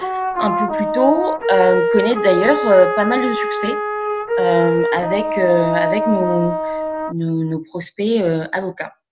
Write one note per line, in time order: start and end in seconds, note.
0.00 0.35 F#4
0.35 0.69 F4
0.69 1.40 D#4
1.41 2.12 A#4
2.15 4.28 G#4
4.28 4.99 A#4
5.01 7.12 D#4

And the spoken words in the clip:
un peu plus tôt, euh, connaît d'ailleurs euh, pas mal de succès euh, avec avec nos, nos, prospects avocats.